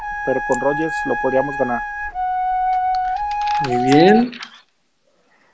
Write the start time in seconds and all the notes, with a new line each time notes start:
0.00 G#5
2.12 F#5
3.14 G#5
3.68 F#5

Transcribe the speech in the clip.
pero con Rogers lo podríamos ganar. Muy bien.